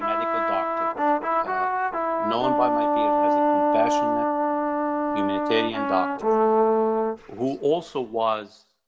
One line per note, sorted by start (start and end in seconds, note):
0.00 0.95 E4
0.97 1.21 D4
1.22 1.45 E4
1.46 1.93 F#4
1.93 2.39 E4
2.39 5.73 D4
5.73 6.20 C#4
6.22 7.17 A3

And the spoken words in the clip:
medical doctor, uh, known by my peers as a compassionate humanitarian doctor, who also was